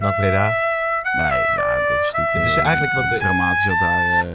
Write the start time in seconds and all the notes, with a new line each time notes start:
0.00 E5
1.04 F#5
1.31 E5
1.58 D5
2.13 E5
2.65 F#5
3.19 G#5
3.69 A5